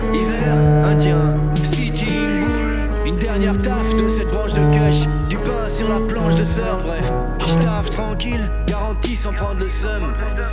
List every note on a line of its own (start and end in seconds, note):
0.00 0.39 A3
0.39 2.05 D3
2.07 2.89 D4
2.89 3.30 G#3
3.30 3.71 G3
3.71 4.52 A3
4.52 5.35 D3
5.37 5.78 G#3
5.79 6.18 A3
6.18 6.59 E3
6.59 7.00 F#3
7.00 7.42 B2
7.44 7.86 E3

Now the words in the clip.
Hiver indien, sitting bull. Une dernière taf de cette branche de cush. Du pain sur la planche de surf, bref. J'taffe tranquille, garanti sans prendre le seum.